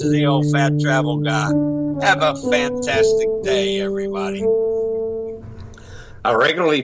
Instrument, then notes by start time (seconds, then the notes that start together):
tuba
0.00 D3
1.46 D4
1.93 C#4
2.43 B3
2.93 A3
3.43 G3
4.39 A3